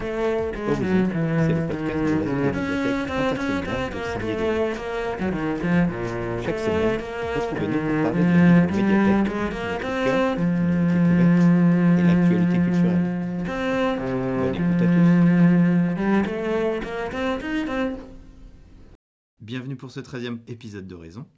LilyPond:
\new Staff \with { instrumentName = "cello" } { \time 4/4 \tempo 4 = 107 a4 gis8 fis8 e4 dis4 | cis8 cis'4 c'8 cis'8 c'8 ais8 a8~ | a8 ais8. fis16 dis8 f8 ais,4 a8~ | a8 ais4 dis4 f4 g8~ |
g8 gis8 ais8 c'4 f4.~ | f1 | c'4 c4 f2~ | f8 g8 a4 ais8 c'8 dis'8 c'8 | }